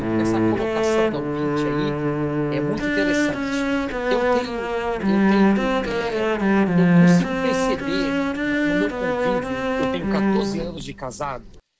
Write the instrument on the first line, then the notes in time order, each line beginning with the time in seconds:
cello
0.00 A2
0.58 A3
1.12 D3
2.79 D4
3.33 C#4
3.91 B3
4.44 A#3
5.02 G3
5.56 C4
5.85 A#3
6.12 A3
6.40 G3
6.66 F3
7.22 C4
7.79 C#4
8.35 D4
8.90 B3
9.42 C4
10.02 G3